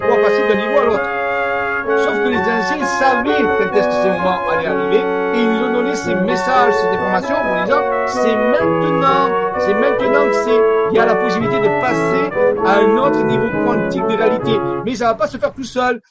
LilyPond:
<<
  \new Staff \with { instrumentName = "trumpet" } { \time 4/4 \tempo 4 = 129 dis''2 f''2 | fis''4 a''4 gis''4 fis''4 | gis''2 fis''2~ | fis''4. a''2 gis''8~ |
gis''8 fis''8 e''8 dis''4 cis''4.~ | cis''8 d''4 e''4 cis''4 d''8~ | d''8 e''2 d''8 cis''4 | b'2 a'4 gis'4 | }
  \new Staff \with { instrumentName = "horn" } { \time 4/4 c''2 cis''2~ | cis''2~ cis''8 b'8 a'4 | d''4 cis''8 b'8 a'2~ | a'4 cis''2 dis''8 e''8 |
dis''8 cis''4 b'2 ais'8~ | ais'8 b'2 a'4.~ | a'8 gis'4 a'4 b'8 e'4 | fis'4 cis'4. dis'8 f'4 | }
  \new Staff \with { instrumentName = "trombone" } { \time 4/4 gis'1 | cis'4 fis'4 f'4 fis'4~ | fis'4 f'4 cis'2~ | cis'4. fis'2 e'8~ |
e'8 fis'2 gis'4 fis'8~ | fis'4. e'2 fis'8~ | fis'8 e'8 d'8 cis'4 b8 a4~ | a4 gis4 a8 b8 cis'4 | }
  \new Staff \with { instrumentName = "tuba" } { \time 4/4 gis2 cis'2 | a8 gis8 fis4 cis'4 d'8 cis'8 | b4 cis'4 fis2~ | fis4 f8 fis8 gis8 a8 b8 cis'8 |
b8 ais4 b4 e4 fis8~ | fis8 b8 a8 gis4 a4 fis8~ | fis8 cis4 e8 fis8 gis8 a4 | dis8 cis8 dis8 f8 fis4 cis4 | }
>>